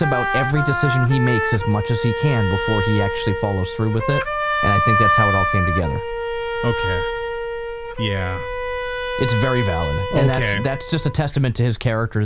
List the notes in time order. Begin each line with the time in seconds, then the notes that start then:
0.00 G4
0.54 F4
1.09 A4
1.59 A#4
3.98 C5
4.25 D5
5.82 A#4
7.96 B4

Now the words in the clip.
about every decision he makes as much as he can before he actually follows through with it, and I think that's how it all came together. Okay. Yeah. It's very valid, and Okay. that's that's just a testament to his character